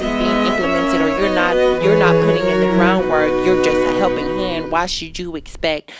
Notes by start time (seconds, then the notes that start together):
0.00 G#3 B3 D#5 E5
0.57 A#3 C#4 C#5
1.16 B3 D#4 D#5
1.49 F#4 B4
1.79 E3 G#4 C#5
2.38 F#3 F#4 A#4
2.68 E4
2.96 B2 D#4 F#4 B4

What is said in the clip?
is being implemented or you're not you're not putting in the groundwork you're just a helping hand why should you expect